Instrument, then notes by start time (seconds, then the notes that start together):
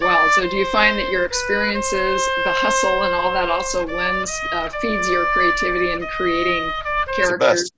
oboe
0.00 D5
0.42 C5
1.31 B4
1.73 C5
3.87 D5
4.26 D#5
4.72 D5
6.00 D#5
6.84 D5
7.06 C5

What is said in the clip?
well so do you find that your experiences the hustle and all that also lends uh, feeds your creativity in creating characters.